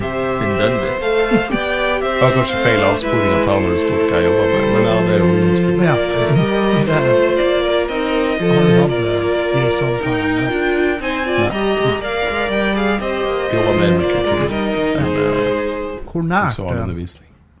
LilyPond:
<<
  \new Staff \with { instrumentName = "violin" } { \time 4/4 \tempo 4 = 120 e''2 f''4 g''4 | e''4 f''4 e''4 c''4~ | c''2.~ c''8. d''16~ | d''8. dis''4 c''4 d''4 dis''16~ |
dis''4.~ dis''16 d''2~ d''16 | g''2 gis''4 ais''4 | f''4 g''8 f''8 dis''2 | d''4 dis''4 c''2 | }
  \new Staff \with { instrumentName = "violin" } { \time 4/4 c''2. d''4 | c''2 b'4 a'4~ | a'2.~ a'8. ais'16~ | ais'4.~ ais'16 c''4. ais'8.~ |
ais'8. a'4 ais'2~ ais'16~ | ais'2 c''8 d''8 dis''4 | d''2 c''2~ | c''8 ais'16 gis'16 ais'4 gis'2 | }
  \new Staff \with { instrumentName = "viola" } { \time 4/4 g'2 a'4 g'4~ | g'4 c'8 d'8 e'2~ | e'4.~ e'16 f'2~ f'16~ | f'8. g'4 f'2 dis'16~ |
dis'8. f'2.~ f'16 | dis'4 f'4 dis'8 f'8 g'4 | ais'4. gis'8 g'4 f'4~ | f'4 dis'2. | }
  \new Staff \with { instrumentName = "cello" } { \time 4/4 c4 c'8 b8 a4 b4 | c'4 a4 gis4 a4~ | a4 g8. f2 ais16~ | ais16 a8 g4 a4 ais4 c'16~ |
c'8. f4 ais2~ ais16 | dis'4 d'4 c'4 g8 gis8 | ais8 gis8 g4 c'8 ais8 a8 f8 | ais8 gis8 g8 dis8 gis2 | }
>>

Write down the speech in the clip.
Been done this. Det var kanskje feil avsporing å ta når du spurte hva jeg jobba med, men ja, det er jo ungdomsklubb. Ja. Det Har du hatt eh, de samtalene der? Nei. Nei. Jobba mer med kultur Ja. enn med Hvor nært eh, seksualundervisning.